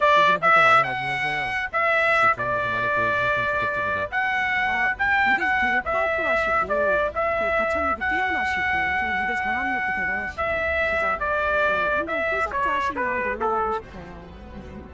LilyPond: \new Staff \with { instrumentName = "trumpet" } { \time 4/4 \tempo 4 = 139 d''4 e''4 fis''2 | e''4. d''2~ d''8~ | d''4. fis''2 g''8~ | g''8 fis''4 e''2 d''8~ |
d''8 e''2 fis''4.~ | fis''1 | e''2 d''2 | e''4 cis''4 b'4 a'4 | }